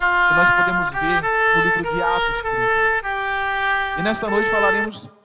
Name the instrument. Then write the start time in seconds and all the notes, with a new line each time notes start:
oboe
0.00 F4
0.92 G4
1.22 A4
1.83 A#4
2.43 A4
3.03 G4
4.26 A4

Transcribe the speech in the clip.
que nós podemos ver no livro de Atos, por exemplo. E nesta noite falaremos